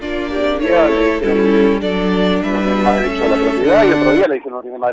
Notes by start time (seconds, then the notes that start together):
0.00 A#3 D4 F4 D5
0.30 G4
0.60 A3 E4 A4 C#5
1.20 G3 C#4 E4 A4
1.80 F#3 D4 A4 D5
2.42 G3 B4 E5
3.02 A3 C#4 A4
3.60 D3 D4 F#5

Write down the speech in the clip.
y un día le dijeron no tiene más derecho a la propiedad y otro día le dijeron no tiene más